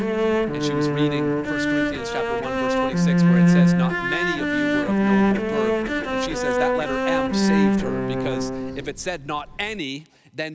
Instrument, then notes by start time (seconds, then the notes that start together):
cello
0.00 A3
0.47 D3
1.44 D4
1.95 A#3
2.43 C4
2.92 F3
3.90 F4
4.38 D4
4.86 G3
5.37 A3
5.87 D4
6.04 C4
6.32 B3
6.83 C4
7.30 G3
7.81 C3